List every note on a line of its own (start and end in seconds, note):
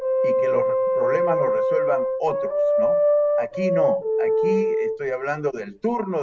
0.00 2.25 C5
2.26 2.50 C#5
2.50 3.50 D5
3.51 4.01 C#5
4.01 5.01 A4